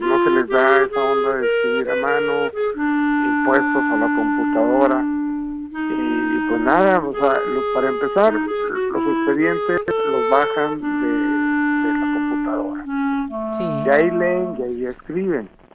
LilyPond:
\new Staff \with { instrumentName = "clarinet" } { \time 4/4 \tempo 4 = 131 f'4 g'4 gis'4 ais'4 | b'8 ais'4 gis'8 d'2~ | d'1~ | d'8 dis'2. gis'8~ |
gis'2 dis'8 gis'8 fis'8 e'8~ | e'8 gis'4 a'2 d'8~ | d'1 | cis'4 a2. | }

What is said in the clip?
no se les da esa onda de escribir a mano, impuestos a la computadora. Y, pues nada, o sea, para empezar, los expedientes los bajan de, la computadora. Sí. Y ahí leen y ahí escriben